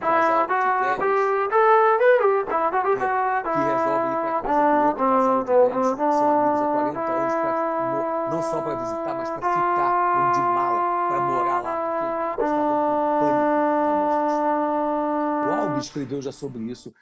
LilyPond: \new Staff \with { instrumentName = "trombone" } { \time 4/4 \tempo 4 = 121 e'4 fis'4 g'4 a'4 | b'8 g'8 e'8 fis'16 g'16 fis'4 e'4~ | e'4 d'4 c'4 b8 c'8 | d'2 e'2~ |
e'2. f'4~ | f'2.~ f'8 e'8~ | e'4 d'2.~ | d'1 | }